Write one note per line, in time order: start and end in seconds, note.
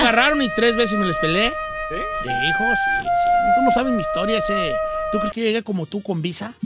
0.00 2.26 D#5
2.26 3.02 G5
3.04 3.80 F5
3.80 5.32 D#5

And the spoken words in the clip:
agarraron y tres veces me les peleé. ¿Sí? De hijo, sí, sí. Tú no sabes mi historia ese. ¿Tú crees que llegué como tú con visa?